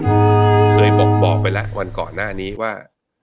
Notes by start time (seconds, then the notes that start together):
0.00 G#2 B3 D#4 G#4